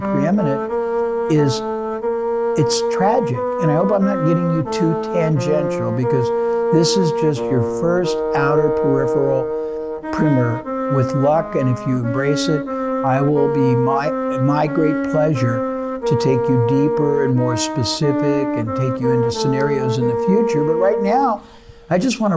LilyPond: \new Staff \with { instrumentName = "bassoon" } { \time 4/4 \tempo 4 = 90 g8 a8 ais4 a4 ais4~ | ais4 b4 c'4 a4 | f4 ais2 ais,4 | dis2. dis'4 |
c'4 gis4 cis'4 c'4 | ais4 c'4 cis'4 c'4 | ais2 dis'4 d'4 | c'8 ais8 a4 ais2 | }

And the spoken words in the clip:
preeminent is it's tragic. And I hope I'm not getting you too tangential because this is just your first outer peripheral primer with luck. And if you embrace it, I will be my, my great pleasure to take you deeper and more specific and take you into scenarios in the future. But right now, I just want to